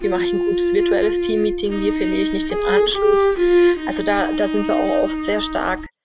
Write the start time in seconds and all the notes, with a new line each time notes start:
0.01 F4
1.69 D#4
2.49 G#4
2.94 G4
3.36 F4
3.76 D#4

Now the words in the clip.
wie mache ich ein gutes virtuelles Team-Meeting, wie verliere ich nicht den Anschluss. Also da, da sind wir auch oft sehr stark